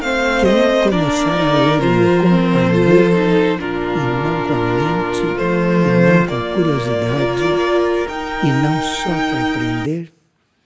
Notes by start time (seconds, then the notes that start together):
0.00 A3 C4 C5 F5
0.44 D#5
0.91 A#3 D4 A#4 D5
1.34 D#4
1.80 F3 F4 C5
2.28 C4
2.68 F4 A4
3.12 D#4
3.58 A#2 D4 F4 A#4
5.35 F3 A3 C5
6.26 A#3 D5
7.17 F4 A#4
8.08 D#4 G5